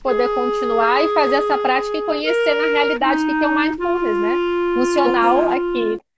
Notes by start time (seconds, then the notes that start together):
0.05 G#4
2.23 A#4
3.00 D#4
3.77 F4